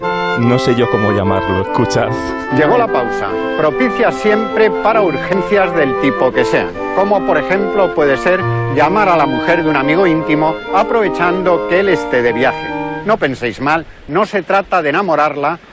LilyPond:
<<
  \new Staff \with { instrumentName = "oboe" } { \time 4/4 \tempo 4 = 147 f''4 e''4 d''4 c''4 | b'4 a'2 g'4 | c''4 d''4 e''4. f''8 | g''4 f''8 e''8 d''4. c''8~ |
c''8 d''4 dis''4 f''4 d''8~ | d''4. g''2~ g''8~ | g''4 f''2 dis''4 | f''2 g''2 | }
  \new Staff \with { instrumentName = "saxophone" } { \time 4/4 c''2 b'4 a'4~ | a'8 g'4 fis'16 e'16 fis'4 g'4 | e'4 g'2 a'4 | g'8 c''2 b'4 a'8~ |
a'8 g'2 f'4.~ | f'8 ais'2.~ ais'8 | c''2 ais'8 gis'8 g'4 | c''4 ais'2. | }
  \new Staff \with { instrumentName = "saxophone" } { \time 4/4 a'4 g'4. f'8 e'4 | d'4 e'4 d'8 c'8 b4 | c'4 b4 c'2~ | c'4 a'8 g'4. f'8 e'8~ |
e'8 d'4 c'2 ais8~ | ais8 f'4 dis'2~ dis'8~ | dis'2 d'4 dis'4~ | dis'4 d'4 dis'4 d'4 | }
  \new Staff \with { instrumentName = "tuba" } { \time 4/4 f4 c'4 g4 a4 | b4 c'4 d'4 g4 | a4 g4 c'8 b8 a4 | e4 f8 g8 f16 g4~ g16 a8~ |
a8 b4 c'4 a4 ais8~ | ais8 ais,4 dis4 dis'4 d'8 | c'8 ais8 gis4 ais4 c'8 ais8 | gis4 ais4 dis2 | }
>>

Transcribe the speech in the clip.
no sé yo cómo llamarlo, escuchad. Llegó la pausa, propicia siempre para urgencias del tipo que sean, como por ejemplo puede ser llamar a la mujer de un amigo íntimo aprovechando que él esté de viaje no penséis mal, no se trata de enamorarla,